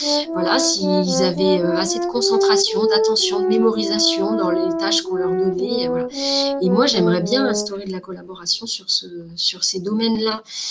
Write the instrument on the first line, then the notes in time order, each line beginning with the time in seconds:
horn
0.00 D4
0.23 E4
0.80 D4
1.05 C4
1.36 D4
1.59 E4
1.85 F4
2.13 G4
2.66 A4
3.19 F#4
3.71 E4
5.03 F#4
5.58 B3
6.10 C#4
6.62 B3
6.91 A3
7.17 G#3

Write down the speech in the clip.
voilà, s'ils avaient assez de concentration, d'attention, de mémorisation dans les tâches qu'on leur donnait. Et, moi, j'aimerais bien instaurer de la collaboration sur, ce, sur ces domaines-là,